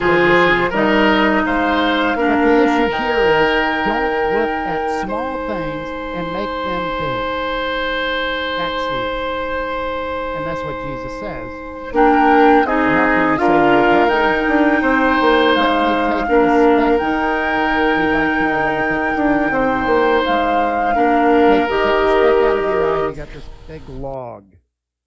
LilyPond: <<
  \new Staff \with { instrumentName = "flute" } { \time 4/4 \tempo 4 = 83 c''4 dis''4 f''2 | g''2. gis''4~ | gis''1~ | gis''1~ |
gis''8 g''4 dis''4 f''4 g''8~ | g''4. f''2 g''8~ | g''1 | f''2 dis''2 | }
  \new Staff \with { instrumentName = "oboe" } { \time 4/4 gis'4 ais'4 c''4 ais'4~ | ais'2. c''4~ | c''1~ | c''1~ |
c''8 ais'4 gis'4 ais'4.~ | ais'8 c''2 ais'4.~ | ais'2. c''4~ | c''4 ais'2. | }
  \new Staff \with { instrumentName = "clarinet" } { \time 4/4 f'4 dis'2 d'4 | dis'1~ | dis'1~ | dis'1~ |
dis'8 d'4 dis'4 f'4 dis'8~ | dis'2~ dis'8 d'4 dis'8~ | dis'1~ | dis'4 d'4 g'2 | }
  \new Staff \with { instrumentName = "bassoon" } { \time 4/4 f4 g4 gis4 ais4 | dis2. gis4~ | gis1~ | gis1~ |
gis8 ais4 c'4 d'4 dis'8 | d'8 c'8 ais8 gis4 ais4 dis8~ | dis4. dis'4 d'8 c'8 ais8 | gis4 ais4 dis2 | }
>>